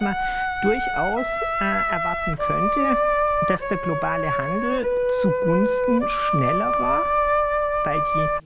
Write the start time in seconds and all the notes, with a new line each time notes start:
0.00 F#5
1.16 E5
2.38 D5
3.59 C#5
4.82 B4
6.00 D5